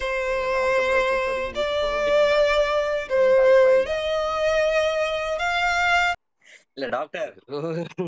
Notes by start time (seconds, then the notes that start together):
0.00 C5
1.55 D5
3.09 C5
3.86 D#5
5.38 F5